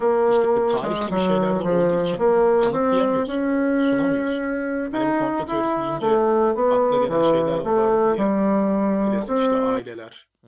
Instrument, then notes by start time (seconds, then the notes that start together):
bassoon
0.00 A#3
0.82 G#3
1.10 F#3
1.63 F3
2.18 A#3
2.72 C4
3.27 C#4
4.92 D#4
5.47 E4
6.00 A3
6.54 B3
7.08 E3
7.64 A3
8.16 G3
9.27 C4